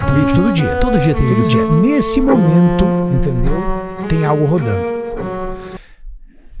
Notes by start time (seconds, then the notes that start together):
0.00 C#4
0.58 B3
1.14 A3
2.32 F3
3.49 F#3
4.02 G#3
4.60 A#3
5.20 F#3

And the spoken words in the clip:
Publico Vídeo. todo dia. Todo dia tem Todo vídeo. dia. Nesse momento, entendeu? Tem algo rodando.